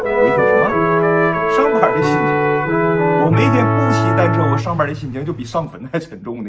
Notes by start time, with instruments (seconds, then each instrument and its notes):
0.00 tuba G#3, trombone B3, horn B4, trumpet E5
0.34 tuba F#3, horn A4, trumpet D5
0.67 tuba E3, trombone E4, horn G#4, trumpet C#5
1.02 trumpet D5
1.33 tuba A3, horn A4, trumpet C#5
1.64 trumpet B4
2.01 tuba D3, trombone F#4
2.63 tuba E3, trombone E4, horn G#4
2.98 trombone D4
3.29 tuba A2, trombone C#4, horn E4, trumpet A4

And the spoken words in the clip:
我一听什么，上班的心情，我每天不骑单车，我上班的心情就比上坟还沉重呢。